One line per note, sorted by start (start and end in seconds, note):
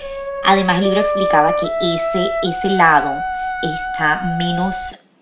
0.00 0.81 C#5
0.81 1.63 D5
1.63 2.44 E5
2.44 4.91 F#5